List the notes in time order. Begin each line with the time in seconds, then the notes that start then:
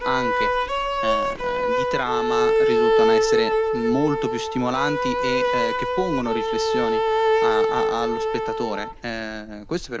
0.00 B4
0.68 C#5
1.39 B4
2.04 A4
4.73 B4
6.23 A4